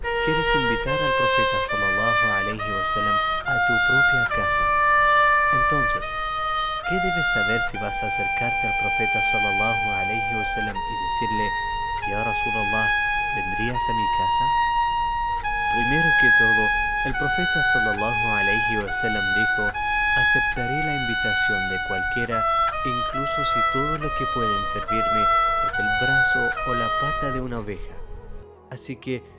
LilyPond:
\new Staff \with { instrumentName = "oboe" } { \time 4/4 \tempo 4 = 70 ais'4 c''4 d''4 dis''4 | f''4 d''2 dis''4 | f''4 g''2.~ | g''8 ais''4. gis''2 |
ais''2 gis''2 | fis''4 gis''4 fis''4 gis''4 | fis''2 e''8 dis''8 e''4 | dis''4 e''4 fis''4 dis''4 | }